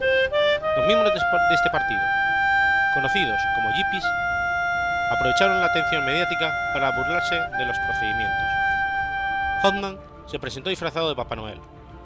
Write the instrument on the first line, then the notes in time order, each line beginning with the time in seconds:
clarinet
0.01 C5
0.30 D5
0.60 D#5
1.17 F5
1.72 G5
4.02 F5
7.51 G5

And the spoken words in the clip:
Los miembros de este partido, conocidos como yippies, aprovecharon la atención mediática para burlarse de los procedimientos. Hoffman se presentó disfrazado de Papá Noel.